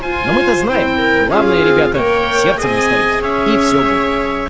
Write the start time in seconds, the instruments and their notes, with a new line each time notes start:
0.00 clarinet F4, double bass F4, viola C5, oboe G#5
0.68 double bass C4, clarinet E4, oboe G5
0.97 viola A#4
1.28 double bass C#4, clarinet F4, viola G#4, oboe F5
1.62 double bass C4
1.94 double bass A#3, clarinet A#4, viola C#5, oboe G5
2.57 double bass C4, clarinet G#4, viola D#5, oboe G#5
3.20 double bass C#4, viola C#5, oboe E5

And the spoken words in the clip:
Но мы-то знаем, главное, ребята, сердцем не стареть. И все будет.